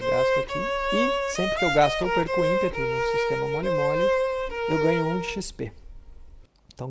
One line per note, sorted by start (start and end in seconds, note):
0.00 0.45 C5
0.48 1.35 C#5
1.35 1.57 D#5
1.57 1.79 F5
1.82 2.03 D#5
2.03 2.26 A#4
2.26 2.71 C5
2.73 3.63 A#4
3.63 4.49 C5
4.49 5.40 A#4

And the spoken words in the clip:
gasto aqui, e sempre que eu gasto ou perco ímpeto no sistema mole-mole, eu ganho um de XP. Então